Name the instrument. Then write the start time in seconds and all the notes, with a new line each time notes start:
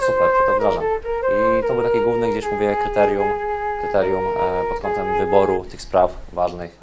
flute
0.00 C5
0.59 A#4
0.79 A4
1.03 A#4
1.22 C5
1.61 A#4
2.41 G#4
4.00 A#4
4.82 G#4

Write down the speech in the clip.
super, to to wdrażam. I to był taki główny, gdzieś mówię, kryterium, kryterium e, pod kątem wyboru tych spraw ważnych,